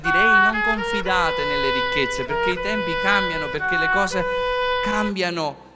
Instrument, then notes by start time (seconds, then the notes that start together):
oboe
0.03 F#4
0.52 G#4
0.77 A#4
1.04 B4
2.28 A#4
2.55 B4
3.58 F#4
4.10 B4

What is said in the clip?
dire ehi non confidate nelle ricchezze perché i tempi cambiano, perché le cose cambiano